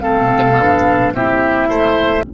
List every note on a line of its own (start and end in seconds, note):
0.00 0.58 A3
0.00 0.56 C4
0.00 1.13 A4
0.00 1.11 F5
0.58 1.12 B3
0.58 1.15 D4
1.12 1.68 C4
1.12 2.23 E4
1.12 1.68 G4
1.12 2.23 E5
1.68 2.23 A3
1.68 2.23 C5